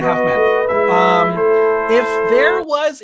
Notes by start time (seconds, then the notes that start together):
0.00 B3 F#4 B4 D#5
0.35 A3
0.67 G#3 E4 E5
1.31 A3 A4 C5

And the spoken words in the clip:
a half men. Um, if there was